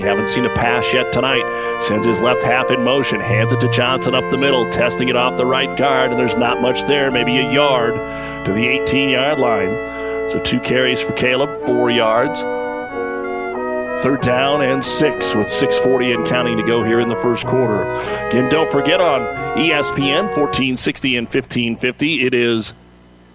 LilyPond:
<<
  \new Staff \with { instrumentName = "trumpet" } { \time 4/4 \tempo 4 = 93 d''4 f''4 d''4 c''4 | d''2 c''2 | f''2 g''4 f''4 | e''1~ |
e''2 fis''2~ | fis''8 f''8 dis''4 cis''4 dis''4~ | dis''4 cis''2 b'4 | dis''4 f''2 cis''4 | }
  \new Staff \with { instrumentName = "horn" } { \time 4/4 ais'4 c''4. ais'8 a'8 c''8~ | c''8 ais'16 a'16 ais'4 a'2~ | a'4 ais'2 a'4~ | a'1~ |
a'2. b'4 | fis'4. b'8 ais'4 fis'4 | b'2 ais'4 fis'4 | b'2 ais'8 gis'8 ais'4 | }
  \new Staff \with { instrumentName = "trombone" } { \time 4/4 g'4 f'2.~ | f'1 | c'4 d'2. | cis'1~ |
cis'2 d'2 | cis'4 dis'8 e'8 fis'4 dis'8 cis'8 | b4 gis'4 fis'8 e'8 dis'4 | gis'2 fis'8 f'8 fis'4 | }
  \new Staff \with { instrumentName = "tuba" } { \time 4/4 g4 a4 ais4 f8 a8 | ais4 ais,4 f2~ | f4 ais8 a8 g4 d4 | a1~ |
a2 d'4 b4 | ais4 b4 fis4 b8 ais8 | gis8 fis8 e4 fis4 b,4 | gis4 cis'4 cis4 fis4 | }
>>